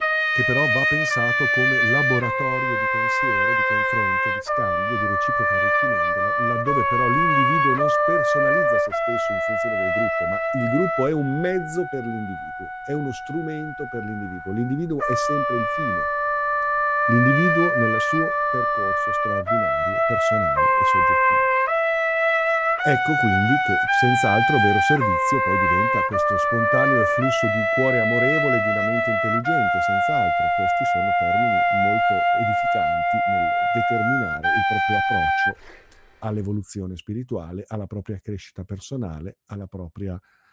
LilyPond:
\new Staff \with { instrumentName = "trumpet" } { \time 4/4 \tempo 4 = 54 dis''4 d''4 c''2 | d''2 cis''4 d''4 | e''2 fis''2~ | fis''4. d''2~ d''8~ |
d''4. e''4 c''4 e''8~ | e''8 fis''4 g''4 c''4 d''8~ | d''8 e''2 f''4.~ | f''2. g''4 | }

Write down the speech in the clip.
che però va pensato come laboratorio di pensiero, di confronto, di scambio, di reciproco arricchimento, laddove però l'individuo non spersonalizza se stesso in funzione del gruppo, ma il gruppo è un mezzo per l'individuo, è uno strumento per l'individuo. L'individuo è sempre il fine. L'individuo nel suo percorso straordinario, personale e soggettivo. Ecco quindi che senz'altro vero servizio poi diventa questo spontaneo flusso di un cuore amorevole, di una mente intelligente, senz'altro. Questi sono termini molto edificanti nel determinare il proprio approccio all'evoluzione spirituale, alla propria crescita personale, alla propria